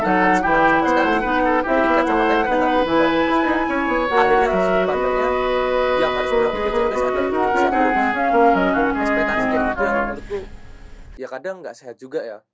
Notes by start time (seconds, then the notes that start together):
0.00 F#3 D#4 A4 F#5
0.41 E3 E4 G4 G5
0.82 B3 C5 F#5
1.04 A3
1.21 B3 D#4 B4
1.45 A4
1.63 C4 E4 G4 E5
1.86 B3
2.03 A3 C5 F#5
2.45 B3 D#4 B4
2.84 E3 E4 G#5
3.29 E4
3.45 D#4
3.68 C#4 C#5
3.87 B3
4.08 A#3 F#4 F#5
4.46 F#3 A#4 E5
4.86 B3 B4 D#5
6.29 A#3
6.51 G#3 G#4
6.71 A#3
6.91 B3 F#4
7.13 C#4
7.31 D#4 A#4 F#5
7.52 C#4 F4
7.70 C4 D#4 G#4
7.92 G#3 C4
8.12 C#4 F5
8.32 A#3 A#4
8.54 F#3 D#5
8.72 D#3 F#4 F5
8.83 F#5
8.94 G#3 G#4 D#5
9.32 G#2 C4
9.55 F#4
9.75 C#3 G#3 F4 C#5